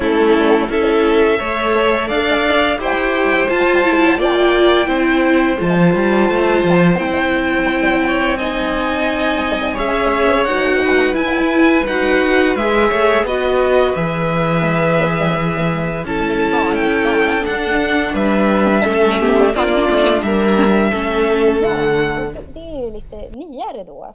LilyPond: <<
  \new Staff \with { instrumentName = "violin" } { \time 4/4 \tempo 4 = 86 a'4 e''2 f''4 | g''4 a''4 g''2 | a''2 g''2 | gis''2 e''4 fis''4 |
gis''4 fis''4 e''4 dis''4 | e''2. a''4 | g''4 fis''4 e''2 | d''4 e''2 fis''4 | }
  \new Staff \with { instrumentName = "violin" } { \time 4/4 e'4 a'4 cis''4 d''4 | c''2 d''4 c''4~ | c''2.~ c''8 cis''8 | dis''2 cis''4. b'8~ |
b'2~ b'8 cis''8 b'4~ | b'2. a'4~ | a'2 b'4 a'8 g'8 | f'4 ais'4 a'2 | }
  \new Staff \with { instrumentName = "viola" } { \time 4/4 cis'4 e'4 a'2 | g'4 f'8 e'8 f'4 e'4 | f'2 e'2 | dis'2 gis'4 fis'4 |
e'4 fis'4 gis'4 fis'4 | gis'2. e'4~ | e'4 d'2 cis'4 | d'2 cis'4 a4 | }
  \new Staff \with { instrumentName = "cello" } { \time 4/4 a4 cis'4 a4 d'4 | e'4 f'4 ais4 c'4 | f8 g8 a8 f8 c'2~ | c'2 cis'4 dis'4 |
e'4 dis'4 gis8 a8 b4 | e2. cis'4~ | cis'4 d'4 g4 a4 | ais8 a8 g4 a4 d4 | }
>>